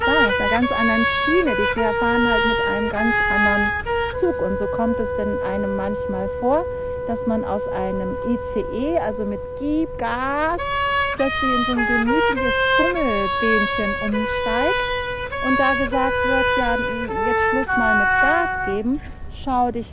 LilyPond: \new Staff \with { instrumentName = "oboe" } { \time 4/4 \tempo 4 = 102 ais'8 b'8 cis''4. b'8 ais'4~ | ais'4 gis'4. ais'8 b'4~ | b'1~ | b'1~ |
b'2 cis''4 dis''4 | gis'8 ais'8 c''4 cis''2 | b'2 cis''4 b'4~ | b'4 a'4 fis'2 | }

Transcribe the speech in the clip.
sagen, auf einer ganz anderen Schiene. Die fahren halt mit einem ganz anderen Zug. Und so kommt es denn einem manchmal vor, dass man aus einem ICE, also mit Gib, Gas, plötzlich in so ein gemütliches Bummelbähnchen umsteigt und da gesagt wird, ja, jetzt Schluss mal mit Gas geben, schau dich